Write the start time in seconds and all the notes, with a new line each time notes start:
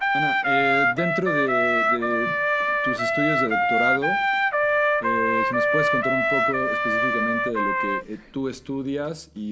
0.00 G5
0.44 F5
0.96 E5
1.25 D5
1.47 E5
2.01 D5
2.98 E5
3.50 F5
4.01 G5
4.52 D5
5.03 C5
5.52 D5
6.02 E5
6.52 D5
7.54 C5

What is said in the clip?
Ana, eh, dentro de, tus estudios de doctorado, eh, si nos puedes contar un poco específicamente de lo que eh, tú estudias y